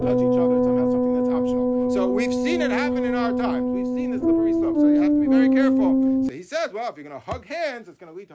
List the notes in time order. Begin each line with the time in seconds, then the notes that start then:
0.00 B3
4.22 E4
4.73 D4
5.24 C4